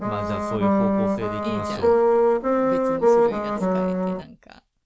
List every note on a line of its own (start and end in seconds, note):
0.00 0.59 G#3
0.59 1.19 G3
1.19 1.79 G#3
1.80 2.40 A#3
2.42 3.00 C4
3.00 3.30 A#3
3.30 3.59 G#3
3.59 4.19 F#3